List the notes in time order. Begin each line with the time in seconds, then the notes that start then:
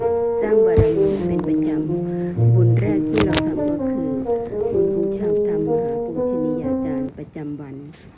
0.00 A#3
0.47 A3
0.94 G3
1.18 F3
1.42 D#3
1.87 F3
2.36 A#2
2.84 D#3
3.28 D#4
3.56 D4
3.78 C4
4.25 A#3
4.50 G#3
4.60 A#3
4.72 G3
5.19 G#3
5.66 A#3
6.15 B3
6.63 C4